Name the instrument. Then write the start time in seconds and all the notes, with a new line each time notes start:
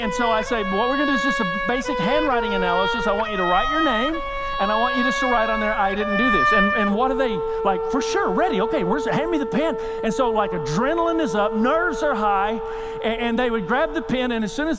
oboe
0.00 B4
0.46 C#5
1.84 B4
2.30 A#4
3.24 D#5
4.12 C#5
5.98 D5
6.91 A4